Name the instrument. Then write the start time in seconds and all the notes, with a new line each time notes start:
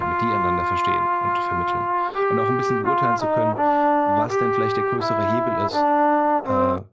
trombone
0.00 F4
2.14 G4
2.84 F4
3.19 D#4
3.56 D4
4.29 G4
4.99 E4
5.71 D4
6.44 C4